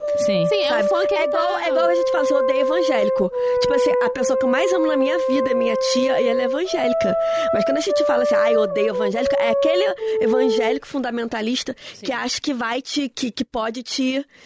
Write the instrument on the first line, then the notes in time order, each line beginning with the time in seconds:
horn
0.00 D5
1.65 C5
3.31 B4
4.14 C5
6.64 E5
7.87 D5
8.69 C#5
8.91 B4
9.13 C#5
9.98 A4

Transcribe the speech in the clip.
Sim. Sim, é sabe? fã que é igual, tá... é igual a gente fala assim, eu odeio evangélico. Tipo assim, a pessoa que eu mais amo na minha vida é minha tia e ela é evangélica. Mas quando a gente fala assim, ah, eu odeio evangélico, é aquele evangélico fundamentalista que acha que vai te, que, que pode te,